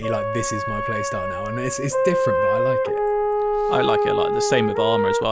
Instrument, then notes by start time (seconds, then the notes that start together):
horn
0.01 C#5
1.91 C5
2.86 G#4
4.75 A#4